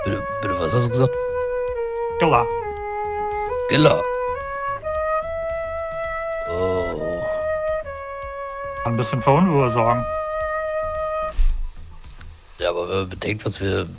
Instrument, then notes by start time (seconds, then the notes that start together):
flute
0.00 C#5
0.88 B4
1.74 A#4
2.61 G#4
3.49 B4
4.34 C#5
4.82 D#5
5.21 E5
6.96 D#5
7.84 C#5
9.57 D#5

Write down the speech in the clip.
Bitte, bitte, was hast du gesagt? Gilla. Giller. Oh. Ein bisschen für Unruhe sorgen. Ja, aber wenn man bedenkt, was wir.